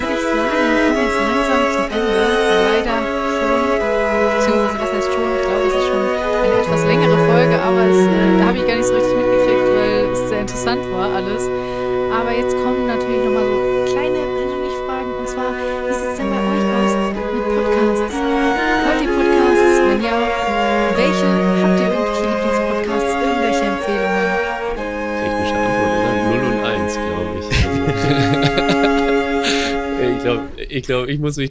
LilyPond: <<
  \new Staff \with { instrumentName = "violin" } { \time 4/4 \tempo 4 = 63 e''2 fis''4 e''4~ | e''2 dis''4 cis''4~ | cis''4 b'2 dis''4~ | dis''1~ |
dis''2. fis''4 | gis''4 f''4 dis''2 | f''4 g''4 gis''2~ | gis''4 f''2. | }
  \new Staff \with { instrumentName = "violin" } { \time 4/4 b'4 cis''4 dis''4 cis''4 | b'4 cis''4. b'4. | ais'4 fis'2 b'4~ | b'1~ |
b'4 cis''4 b'4 ais'4 | gis'4 cis''2 c''4 | cis''2 c''2~ | c''4 gis'2. | }
  \new Staff \with { instrumentName = "viola" } { \time 4/4 gis'2 a'4 gis'4~ | gis'4 fis'4. gis'16 a'16 gis'4 | fis'8 e'8 dis'2 fis'4~ | fis'1~ |
fis'4 ais'4 gis'4 cis'8 dis'8 | f'4 ais'2 gis'4~ | gis'4 ais'4 dis'2~ | dis'4 cis'2. | }
  \new Staff \with { instrumentName = "cello" } { \time 4/4 e'8 dis'8 cis'4 c'4 cis'4 | gis4 ais4 b4 e4 | fis4 b,2.~ | b,1 |
b4 g4 gis4 ais8 f'16 c'16 | cis'8 c'8 ais8 gis8 fis4 gis4 | cis'4 ais4 gis2~ | gis4 cis'2. | }
>>